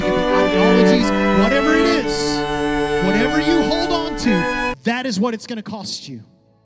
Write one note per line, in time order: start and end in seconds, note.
0.00 0.48 B3
0.00 1.50 D4
0.00 0.23 F#4
0.00 0.99 D5
0.28 0.51 G4
0.48 0.98 F#3
0.48 0.99 A4
0.99 1.49 G3
0.99 1.49 B4
0.99 2.00 E5
1.51 1.98 A3
1.51 2.01 C#4
1.51 4.25 A4
1.98 4.23 D3
1.98 4.74 D4
1.98 4.23 F#5
4.23 4.74 B3
4.23 4.74 B4
4.23 4.73 G#5